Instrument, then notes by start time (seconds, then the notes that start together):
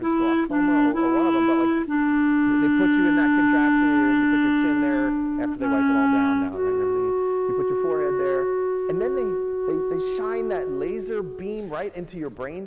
clarinet
0.00 E4
0.48 D4
0.93 E4
1.86 D4
5.58 C#4
6.50 F#4